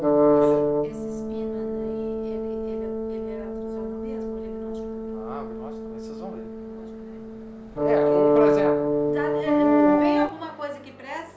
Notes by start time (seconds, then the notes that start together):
0.00 D3
0.86 A3
7.75 D3
9.44 D4